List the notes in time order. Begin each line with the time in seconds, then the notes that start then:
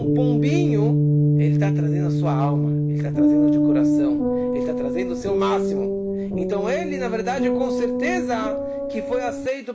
0.00 D3
3.14 D4
4.19 B3
5.26 G3
6.33 F#3
7.37 B3
8.40 C#4